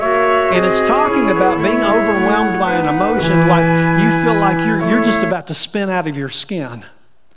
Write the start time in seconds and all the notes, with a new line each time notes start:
0.00 A#3 F#4 C#5 E5
0.53 C4 G#4 D#5
1.04 C#4 E4 C#5
1.35 B3
1.58 A3 C#5 E5
1.86 G#3
2.13 A3 F#5
2.64 B3 D#4 B4
3.19 E3 E4 G#5
4.79 A3 C#5 E5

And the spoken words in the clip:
And it's talking about being overwhelmed by an emotion like you feel like you're, you're just about to spin out of your skin.